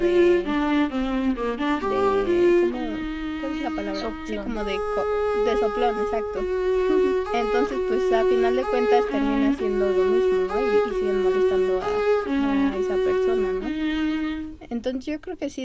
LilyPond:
\new Staff \with { instrumentName = "viola" } { \time 4/4 \tempo 4 = 132 f'4 d'4 c'4 ais8 d'8 | g'4 f'4 dis'2~ | dis'2 gis'2~ | gis'2 fis'2 |
gis'4 fis'2 gis'4 | cis'4 fis'2 gis'4 | fis'2 gis'4 cis'4 | fis'2 dis'2 | }